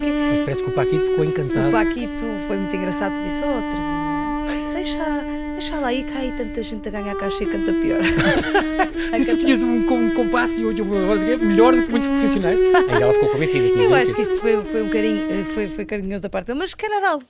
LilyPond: \new Staff \with { instrumentName = "viola" } { \time 4/4 \tempo 4 = 121 d'4 fis'2 e'4 | d'1~ | d'1~ | d'2 g'4 e'4~ |
e'4 dis'4 e'2~ | e'2 dis'4 e'4 | cis'4 fis'4 gis'4 fis'4~ | fis'8 gis'16 fis'16 gis'8 dis'2~ dis'8 | }